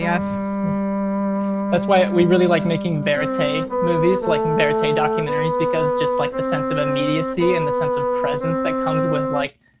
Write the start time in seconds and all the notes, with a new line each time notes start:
0.00 G3
3.13 C4
3.69 B3
4.21 A3
5.25 B3
6.31 C4
7.39 B3
8.39 C4